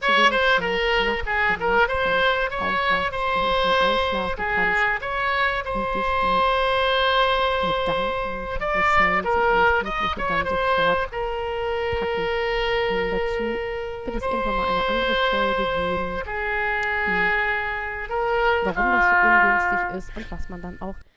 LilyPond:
\new Staff \with { instrumentName = "oboe" } { \time 4/4 \tempo 4 = 96 cis''8 c''8 ais'4 gis'8 ais'8 c''4 | cis''4 c''2 gis'4 | cis''4 c''2.~ | c''4.~ c''16 d''4 ais'4 dis''16~ |
dis''16 cis''8 c''4 ais'2~ ais'16~ | ais'2~ ais'8. c''4~ c''16~ | c''2 gis'2~ | gis'4 ais'4 f'2 | }